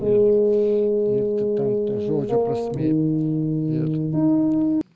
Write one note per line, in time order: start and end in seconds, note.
0.00 2.29 G#3
2.29 2.74 A#3
2.75 4.12 D#3
4.12 4.81 D#4